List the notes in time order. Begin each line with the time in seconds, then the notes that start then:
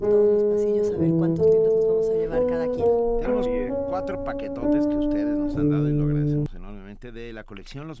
0.00 G#3
0.97 E3
1.37 A3
2.32 B3
2.79 A#3
3.25 B3
3.68 C#4
4.61 D4
5.54 D3